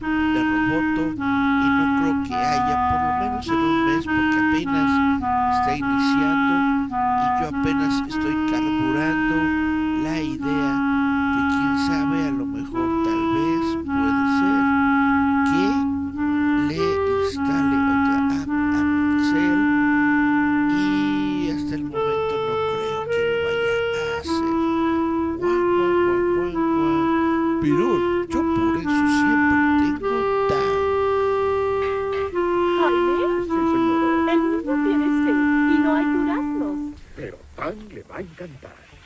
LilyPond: \new Staff \with { instrumentName = "clarinet" } { \time 4/4 \tempo 4 = 52 dis'4 cis'4 b4 e'8 dis'8 | cis'8 b8 cis'4 b8 cis'8 dis'4~ | dis'4 cis'2 e'4 | cis'2 d'8 g'8 cis'4 |
d'2. a'4 | ais'4 e'4 f'4 e'4 | f'8 e'8 d'4 g'2 | f'4 e'4 d'2 | }